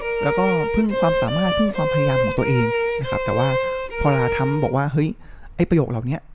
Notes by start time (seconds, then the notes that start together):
0.00 A#4
0.90 C5
1.27 D5
1.74 C5
2.37 A#4
3.03 C5
3.89 A#4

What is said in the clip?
แล้วก็พึ่งความสามารถพึ่งความพยายามของตัวเองนะครับ แต่ว่าพอทรัมป์บอกว่าเฮ้ยไอประโยคเหล่านี้